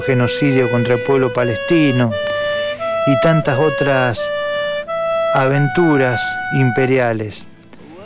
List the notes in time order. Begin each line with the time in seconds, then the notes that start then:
0.00 B4
1.38 C#5
2.09 D5
2.78 E5
3.44 C#5
4.15 D5
4.86 E5
5.51 F#5